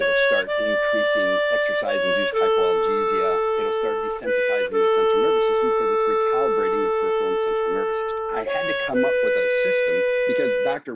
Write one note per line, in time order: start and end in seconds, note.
0.00 0.46 C#5
0.46 1.86 D5
1.86 2.32 C#5
2.32 4.20 A4
4.24 4.70 B4
4.71 8.45 A4
8.45 8.92 C#5
8.92 10.77 B4